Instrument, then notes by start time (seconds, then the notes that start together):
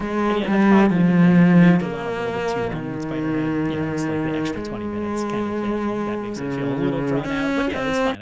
cello
0.00 G#3
0.47 G3
0.90 F3
1.80 A#3
2.73 D#3
4.55 G#3
6.36 C#3
7.24 C#4
7.73 C4